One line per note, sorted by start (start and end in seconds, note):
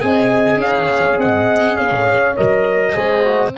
0.00 0.57 C4
0.00 2.33 G#4
0.00 0.62 D#5
0.00 0.59 G#5
0.57 1.16 C#4
0.57 1.20 C#5
0.57 1.19 F5
1.17 1.75 C4
1.17 1.76 D#5
1.17 1.76 F#5
1.76 2.37 C#4
1.76 2.92 C#5
1.76 2.35 F5
2.36 2.96 F#3
2.36 2.94 A#4
2.36 3.50 D#5
2.93 3.50 G#3
2.93 3.23 G#4
2.93 3.50 C5
3.24 3.50 F#4